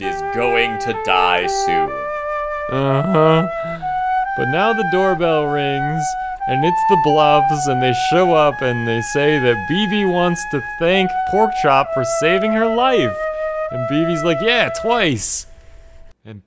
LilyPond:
\new Staff \with { instrumentName = "flute" } { \time 4/4 \tempo 4 = 127 g'2 a'4 g'4 | d''2 e''2 | fis''4 g''2 fis''4~ | fis''4. g''8 a''4 g''4 |
fis''2 gis''2~ | gis''2. fis''4~ | fis''4 e''2 dis''4~ | dis''4 e''2. | }